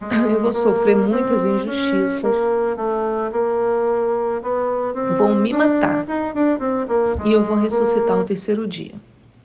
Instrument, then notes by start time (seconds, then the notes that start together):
bassoon
0.00 G#3
0.53 A#3
1.11 C4
1.66 C#4
2.23 A#3
2.76 A3
3.32 A#3
4.42 B3
4.94 C4
5.50 D4
6.07 D#4
6.34 D4
6.59 C4
6.88 A#3
7.17 G#3
7.70 A#3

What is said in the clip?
eu vou sofrer muitas injustiças, vão me matar e eu vou ressuscitar o terceiro dia.